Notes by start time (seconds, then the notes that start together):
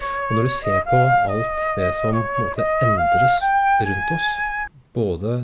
0.00 C#5
0.62 D#5
0.85 F5
1.27 D#5
2.12 C#5
2.56 D#5
2.97 F5
3.40 G5
3.82 G#5